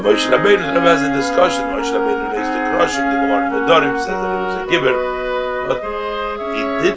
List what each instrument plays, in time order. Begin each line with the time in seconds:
0.00 bassoon C4, clarinet D#4, oboe G#4, flute D#5
0.60 bassoon C#4, clarinet C#4, flute F5
1.17 bassoon B3
1.76 bassoon A#3, oboe A#4, flute F#5
2.33 bassoon C4, clarinet D#4, oboe G#4
2.91 bassoon C#4, clarinet C#4, flute F5
3.49 bassoon A#3, oboe F#4, flute F#5
4.04 bassoon F#3, clarinet F#4, oboe A#4
4.65 bassoon B3, oboe B4, flute D#5
5.81 bassoon G#3, clarinet G#4, oboe C5
6.36 bassoon C#4, oboe C#5, flute E5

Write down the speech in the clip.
Moshe Rabbeinu. The Rebbe has a discussion. Moshe Rabbeinu raised the Kroshim. The Gemara Nedarim says that he was a giver, but he did